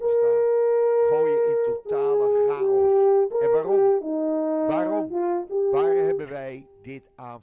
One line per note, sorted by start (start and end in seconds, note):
0.00 1.83 A#4
1.85 2.56 G#4
2.56 3.29 G4
3.31 3.65 A#4
3.65 4.00 G4
4.00 5.10 D#4
5.10 5.46 F4
5.49 6.23 G4